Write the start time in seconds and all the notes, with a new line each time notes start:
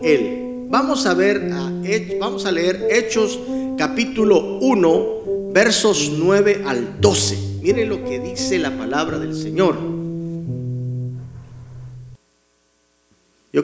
0.00 B3
0.69 C4
1.39 F3
2.07 G3
2.79 A3
3.13 B3
3.46 C4
4.18 G3
4.87 A3
5.25 G3
5.58 F#3
5.92 D3
6.27 G3
6.97 G2
7.69 C4
8.01 B3
8.37 C4
9.08 D#3
9.77 E3
10.46 B2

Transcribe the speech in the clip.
Él. Vamos a ver, a, vamos a leer Hechos capítulo 1, versos 9 al 12. Miren lo que dice la palabra del Señor. Yo